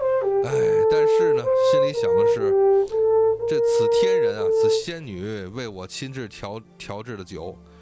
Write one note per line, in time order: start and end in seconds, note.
0.00 0.22 C5
0.22 0.46 G4
0.49 1.43 A4
1.43 1.91 C5
1.93 2.38 A#4
2.38 2.87 G4
2.90 3.38 A4
3.39 4.36 A#4
4.36 4.84 A4